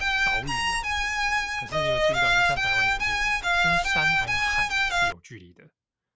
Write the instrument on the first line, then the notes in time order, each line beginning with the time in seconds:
violin
0.00 G5
0.47 A#5
0.83 G#5
1.71 D#5
2.14 F5
2.56 G5
2.99 G#5
3.43 F5
3.84 G5
4.27 G#5
4.69 G5
4.90 F5